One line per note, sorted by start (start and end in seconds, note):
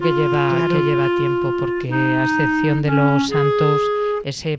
0.00 1.87 F4
1.88 2.82 D#4
2.83 3.28 C#4
3.28 4.22 G#4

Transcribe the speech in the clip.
que lleva, que lleva tiempo, porque a excepción de los santos, ese